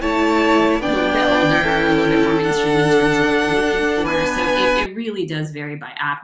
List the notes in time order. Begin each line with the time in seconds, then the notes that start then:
0.00 A3 E4 C#5 A5
0.78 B3 D4 D5 G5
1.61 C#4 E4 A4
2.42 D4 F#5
4.04 B3 B4 G#5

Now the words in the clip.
a little bit older, a little bit more mainstream in terms of what they're looking for. So it, it really does vary by app.